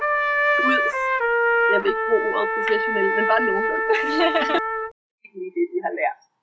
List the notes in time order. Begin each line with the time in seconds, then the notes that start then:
0.00 D5
0.92 C5
1.20 A#4
1.86 A4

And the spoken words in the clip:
ud. Jeg vil ikke bruge ordet professionel, men bare nogenlunde. det er det, vi har lært